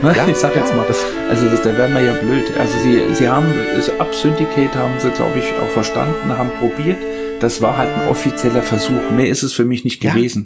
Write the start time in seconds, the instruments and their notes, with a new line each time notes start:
0.00 cello B3, viola F#4, violin B4 D5
0.58 viola G4
1.11 cello C#4, viola E4, violin A4 E5
1.68 viola D4, cello D4, violin F#5
2.21 cello C#4, viola E4, violin A5
2.51 viola D4
2.76 viola E4
3.08 violin G5
3.31 viola D4, cello D4, violin F#5
3.85 cello A3, viola C#4, violin E5
7.61 cello D3, viola D4, violin F5
8.13 cello A3, violin E5
8.72 viola C#4
8.98 violin G4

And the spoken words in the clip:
Ne? Ja, ich sag ja, jetzt mal. Das also das, da wären wir ja blöd. Also sie, sie haben also ab Syndicate haben sie, glaube ich, auch verstanden, haben probiert. Das war halt ein offizieller Versuch. Mehr ist es für mich nicht gewesen.